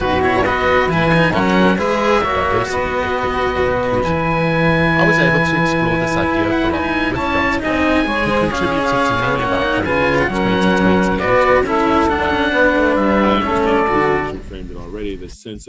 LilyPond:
<<
  \new Staff \with { instrumentName = "oboe" } { \time 4/4 \tempo 4 = 134 b'8 cis''8 dis''4 gis''4 fis''4 | e''2 dis''2~ | dis''4 gis''2.~ | gis''2~ gis''8 fis''8 gis''4 |
a''4 gis''2 f''8 dis''16 f''16~ | f''4 fis''4 gis''8. fis''4~ fis''16~ | fis''4 d''4 e''4 fis''4~ | fis''4 e''4. d''4. | }
  \new Staff \with { instrumentName = "saxophone" } { \time 4/4 fis'4 b'2 ais'4 | b'4 cis''4 b'2~ | b'1~ | b'1 |
cis''4 dis''4 cis''8 c''8 cis''4~ | cis''2 b'4 ais'4~ | ais'4 b'4 a'2 | b'2 a'2 | }
  \new Staff \with { instrumentName = "cello" } { \time 4/4 dis'8 e'8 fis'4 e'8 dis'8 cis'4 | gis'4 fis'2.~ | fis'4 e'2.~ | e'1~ |
e'4 dis'4 gis'2~ | gis'4 cis'8 dis'8 f'4 cis'4~ | cis'4 fis'4 e'4 d'4~ | d'2 cis'4 fis'4 | }
  \new Staff \with { instrumentName = "cello" } { \time 4/4 b,4 b4 e4 fis4 | gis4 ais4 b2 | b,4 e2.~ | e2 e'4 dis'4 |
cis'4 c'4 gis4 cis'4~ | cis'8 b8 ais4 cis4 fis4~ | fis4 b4 cis'4 d'8 cis'8 | b8 a8 g4 a4 d4 | }
>>